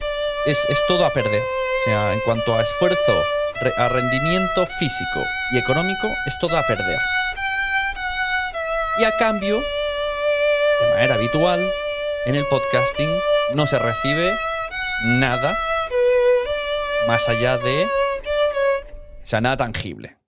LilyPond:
\new Staff \with { instrumentName = "violin" } { \time 4/4 \tempo 4 = 102 d''2 c''2 | d''2 e''2 | fis''2. e''8 fis''8~ | fis''8 g''4 fis''4 e''4. |
d''1~ | d''4 cis''4 d''4 e''4~ | e''4 fis''4 e''4 b'4 | d''2 cis''4 d''8 cis''8 | }